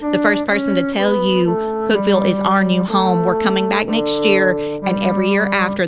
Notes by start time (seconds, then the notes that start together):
0.00 D4
0.47 C#4
0.96 B3
1.44 A3
1.92 G3
2.87 A3
3.86 D3
4.80 G3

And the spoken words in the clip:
the first person to tell you Cookeville is our new home. We're coming back next year and every year after